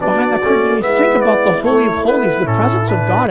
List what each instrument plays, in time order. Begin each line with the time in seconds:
0.00 tuba B3, trombone D4, horn F#4, trumpet D5
0.43 tuba A3, trombone C#4
0.80 tuba G#3, trombone B3, horn E4, trumpet E5
1.21 trumpet D5
1.61 trombone A3, tuba A3, trumpet C#5
2.07 trombone B3, trumpet B4
2.44 tuba A2, trombone C#4, trumpet A4
2.88 trombone D4, trumpet B4